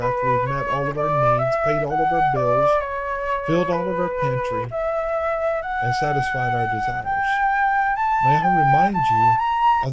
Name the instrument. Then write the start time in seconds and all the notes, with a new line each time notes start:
flute
0.00 B4
0.46 C#5
0.96 D5
1.38 E5
1.89 F#5
2.35 D5
2.80 C#5
3.71 B4
4.70 E5
5.62 F#5
7.04 G5
7.96 A5
8.42 G5
8.93 A5
9.37 A#5